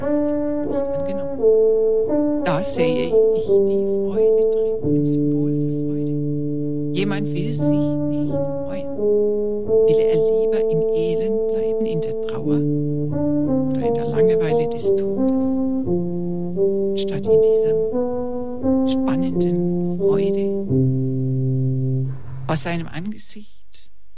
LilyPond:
\new Staff \with { instrumentName = "tuba" } { \time 4/4 \tempo 4 = 87 d'4 cis'4 a4 d'8 cis'8 | b8 a8 g4 a4 d4~ | d2. d'4 | cis'4 gis4 a2~ |
a2 d4 d'8 c'8 | ais8 a8 ais8 g8 c'4 f4 | g4 a4 b4 c'4 | f4 g4 c2 | }